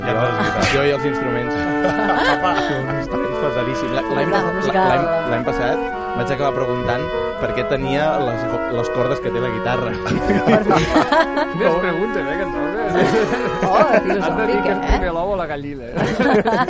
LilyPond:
<<
  \new Staff \with { instrumentName = "flute" } { \time 4/4 \tempo 4 = 127 e''2. fis''4~ | fis''2 e''8 d''4.~ | d''8 cis''4. d''8 e''4 fis''8~ | fis''4. dis''2 e''8~ |
e''8 fis''4 e''4 dis''4 cis''8~ | cis''4. fis''4 gis''4.~ | gis''8 ais''8 gis''2 fis''4 | gis''2 fis''2 | }
  \new Staff \with { instrumentName = "oboe" } { \time 4/4 g'2 a'2~ | a'2~ a'8 b'4.~ | b'8 a'2 b'4 cis''8 | b'8 ais'4 b'2~ b'8~ |
b'8 ais'4 gis'8 ais'8 b'4 ais'8~ | ais'4. b'4 cis''8. dis''16 cis''8~ | cis''2~ cis''8 b'8 ais'4 | dis''4 cis''8 b'8 ais'2 | }
  \new Staff \with { instrumentName = "clarinet" } { \time 4/4 b2 cis'4 d'4~ | d'2 e'8 fis'4 e'8~ | e'4. fis'4 e'8 dis'8 cis'8~ | cis'8 fis'2. gis'8~ |
gis'8 cis'8 dis'8 e'4 fis'4.~ | fis'2.~ fis'8 f'8~ | f'8 fis'4. f'4 fis'4~ | fis'4 f'4 cis'2 | }
  \new Staff \with { instrumentName = "bassoon" } { \time 4/4 e2 a4 d4~ | d4 d'4 cis'8 b8 a8 gis8~ | gis8 a4 gis8 fis8 gis4 ais8~ | ais8 gis8 fis8 b4. ais8 gis8~ |
gis8 fis4 cis4 dis8 e8 fis8~ | fis4. d'4 ais8 b8 cis'8~ | cis'8 fis4 cis'4 d'8 dis'8 cis'8 | b4 cis'4 fis2 | }
>>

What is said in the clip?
Ja jo, guitarra. jo i els instruments. un instrument fatalíssim. L'any passat- vaig acabar preguntant per què tenia les, les cordes que té la guitarra. Quines preguntes, eh, aquest home? Oh, Has de dir que és eh? primer l'ou o la gallina. Eh?